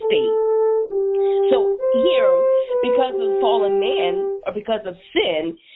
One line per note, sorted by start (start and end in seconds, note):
0.00 0.89 A4
0.90 1.78 G4
1.78 2.67 C5
2.68 3.09 B4
3.09 4.43 G4